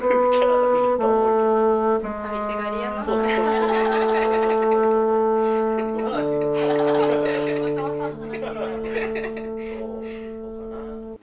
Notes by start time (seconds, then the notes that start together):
0.00 B3
0.98 A3
2.02 G#3
3.06 A3
6.11 D3
8.11 A3